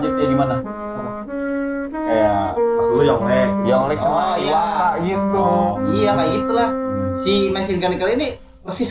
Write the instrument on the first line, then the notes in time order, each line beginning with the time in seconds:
bassoon
0.00 C4
0.63 G#3
1.25 C#4
1.91 D#4
2.54 A#3
3.18 G3
3.84 G#3
5.11 G3
5.41 F3
5.73 C4